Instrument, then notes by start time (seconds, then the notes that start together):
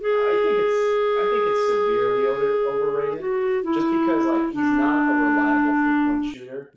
clarinet
0.00 G#4
3.19 F#4
3.63 E4
4.52 D4